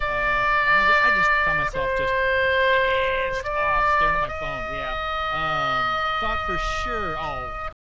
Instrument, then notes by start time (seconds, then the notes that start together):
oboe
0.00 D5
1.73 C5
3.43 D5
4.28 D#5